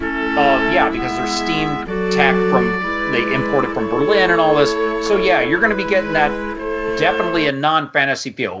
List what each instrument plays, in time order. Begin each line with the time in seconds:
0.00 cello A3, clarinet C#4, viola E4, oboe A4
0.91 cello G#3, clarinet B3, oboe E5
1.86 cello F#3, clarinet F#4, viola A4, oboe D5
2.81 cello G#3, clarinet E4, viola B4
3.72 cello A3, viola A4
3.78 oboe C#5
5.62 cello G#3, oboe B4, viola B4
6.56 cello A3, viola A4, oboe C5